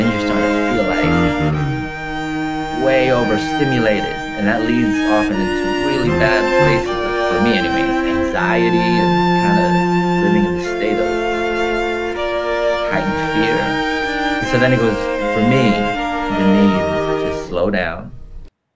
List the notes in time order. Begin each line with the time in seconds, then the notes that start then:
0.00 G#3 D#4 C5 F5
0.75 A#3 D4 A#4
1.53 D#3 D#4 G5
4.55 D#4
4.92 G#5
5.31 D4 F4 A#5
6.05 C4 C5 A5
6.84 A#3 D5 G5
7.58 C4 E4 C5
8.36 F3 F4 A5
10.63 A3 F5
12.14 A#3 A#4 D5
12.90 D#3 D#4 G5
13.66 D#4
14.05 D4
14.43 C4 C5
14.80 A#3
15.20 G#3 F5
15.94 A#3 D4 A#4
16.30 D#5
16.71 D#3 G4